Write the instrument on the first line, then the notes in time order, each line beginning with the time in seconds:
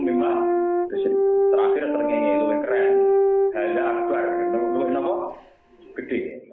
horn
0.00 F4
0.92 G4
1.80 D4
2.66 G4
3.53 F4